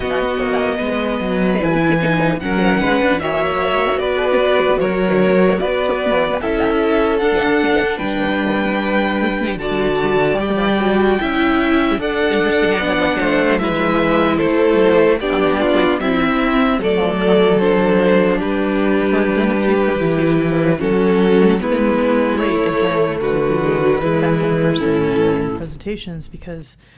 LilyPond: <<
  \new Staff \with { instrumentName = "violin" } { \time 4/4 \tempo 4 = 75 dis''2 gis''4 fis''4 | e''4 d''4 cis''4 d''4 | e''4 fis''4 g''2 | a''4 g''2 fis''4~ |
fis''4 e''4 c''4 d''4 | e''4 d''4 c''4 b'4~ | b'2 a'4 b'4 | cis''4 b'2 a'4 | }
  \new Staff \with { instrumentName = "violin" } { \time 4/4 fis'4 b'2 ais'8 b'8 | cis''4 b'4 ais'4 b'4 | a'2 b'2 | d''2 e''4 d''4~ |
d''8 c''8 b'4 a'4 g'8 f'8 | e'4 a'2 g'4~ | g'2 fis'4 e'4~ | e'4 fis'4 e'2 | }
  \new Staff \with { instrumentName = "viola" } { \time 4/4 b2 e'8 dis'8 cis'4 | fis'1 | e'4 d'2. | fis'4 g'8 fis'8 e'4 a'4 |
d'4 e'2 d'4 | c'4 a4 d'2~ | d'4 e'4 cis'4 b4 | a4. gis16 fis16 gis4 cis'4 | }
  \new Staff \with { instrumentName = "cello" } { \time 4/4 b8 ais8 gis8 fis8 e4 fis8 gis16 d'16 | ais4 b4 fis4 b4 | cis'4 d'4 g2 | d4 g4 cis'4 d'4 |
b8 a8 gis4 a4 b4 | c'4 fis2 g4~ | g4 e4 fis4 gis4 | a4 d4 e4 a,4 | }
>>